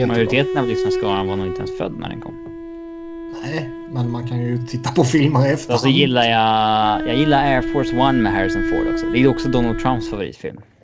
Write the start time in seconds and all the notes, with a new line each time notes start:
0.01 F#4
1.85 E4
6.81 D#4
7.43 E4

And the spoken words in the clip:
är Majoriteten av lyssnarskaran var nog inte ens född när den kom. Nej, men man kan ju titta på filmer i efterhand. Och så gillar jag, jag gillar Air Force One med Harrison Ford också. Det är också Donald Trumps favoritfilm.